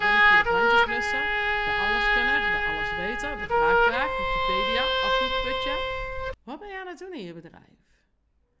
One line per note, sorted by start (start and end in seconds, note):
0.00 0.44 G#4
0.45 0.86 A#4
0.86 3.49 G#4
3.49 3.91 A#4
3.91 6.32 C5